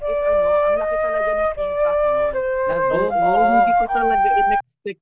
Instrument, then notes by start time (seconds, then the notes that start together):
flute
0.00 D5
0.76 D#5
1.56 D5
2.33 C5
3.09 F5
3.87 G5